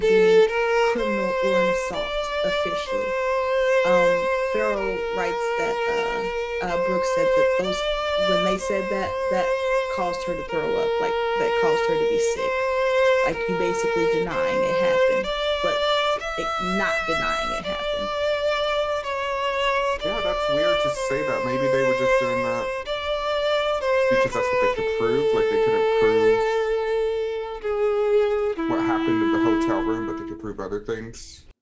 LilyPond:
\new Staff \with { instrumentName = "violin" } { \time 4/4 \tempo 4 = 63 a'8 ais'8 c''4 d''4 c''4~ | c''4 ais'2 c''4 | d''4 c''2 ais'4~ | ais'4 c''4 ais'4 c''4 |
d''4 e''4. d''4. | cis''4 d''4 c''2 | d''4 c''8 b'8 a'2~ | a'4 gis'4 e'2 | }